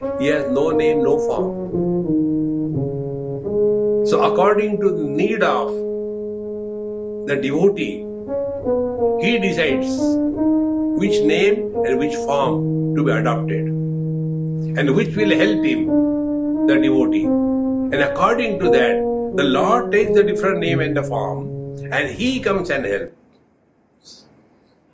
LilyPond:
\new Staff \with { instrumentName = "tuba" } { \time 4/4 \tempo 4 = 87 cis'4 ais4 fis8 f8 dis4 | cis4 gis2.~ | gis1 | cis'8 b8 ais4 c'8 d'8 dis'4 |
gis4 ais4 dis2~ | dis2 dis'4 d'4 | dis'4 c'4 cis'4 ais4 | fis4 gis4 cis2 | }